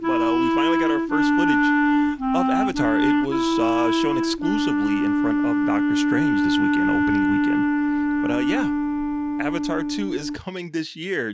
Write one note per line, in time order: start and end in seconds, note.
0.00 1.07 E4
1.07 2.16 D4
2.17 2.71 C4
2.72 3.27 D4
3.27 4.36 E4
4.37 10.37 D4